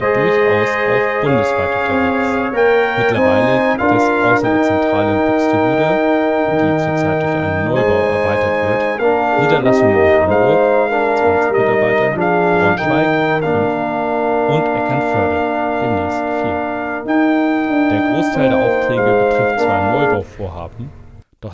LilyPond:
<<
  \new Staff \with { instrumentName = "trumpet" } { \time 4/4 \tempo 4 = 95 dis''2 f''2 | g''4 gis''4 f''4 g''4~ | g''1~ | g''16 gis''2 f''4 dis''8.~ |
dis''16 f''2 dis''4 f''8.~ | f''16 g''4 f''2~ f''8.~ | f''2. g''4~ | g''2 f''2 | }
  \new Staff \with { instrumentName = "horn" } { \time 4/4 c''2 cis''2~ | cis''4 c''4 ais'2~ | ais'1~ | ais'16 c''2 ais'8 gis'8 g'8.~ |
g'16 c''4 ais'2 gis'8.~ | gis'16 ais'2.~ ais'8.~ | ais'1~ | ais'4 c''2 ais'8 gis'8 | }
  \new Staff \with { instrumentName = "trombone" } { \time 4/4 gis'1 | ais'4 dis'4 f'4 dis'4~ | dis'1~ | dis'2~ dis'16 d'4 dis'8.~ |
dis'4~ dis'16 d'4 dis'4 d'8.~ | d'16 dis'4 d'2~ d'8.~ | d'2. dis'4~ | dis'2. d'4 | }
  \new Staff \with { instrumentName = "tuba" } { \time 4/4 gis2 cis'4 c'4 | ais4 c'4 d'4 dis'4~ | dis'2~ dis'16 dis4.~ dis16~ | dis16 gis2 ais4 c'8 ais16~ |
ais16 gis4. ais8 g4 f8.~ | f16 dis4 ais2~ ais8.~ | ais2. dis'4 | d'4 c'8 ais8 gis4 ais4 | }
>>